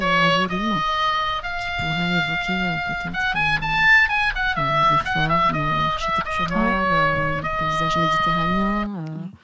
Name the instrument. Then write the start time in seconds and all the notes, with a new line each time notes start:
oboe
0.00 C#5
0.49 D#5
1.42 F5
3.13 F#5
3.35 G#5
3.61 A5
4.08 G#5
4.35 F#5
4.55 E5
5.04 F#5
5.28 E5
5.52 D#5
6.00 E5
6.25 D#5
6.49 C#5
7.43 D#5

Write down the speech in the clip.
euh, un volume qui pourrait évoquer euh, peut-être euh, euh, des formes architecturales, de paysages méditerranéens,